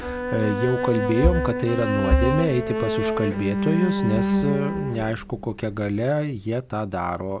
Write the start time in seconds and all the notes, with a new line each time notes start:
0.00 B3
1.66 C4
2.47 A3
3.33 G3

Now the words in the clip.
E, jau kalbėjom, kad tai yra nuodėmė eiti pas užkalbėtojus, nes e, neaišku, kokia gale jie tą daro.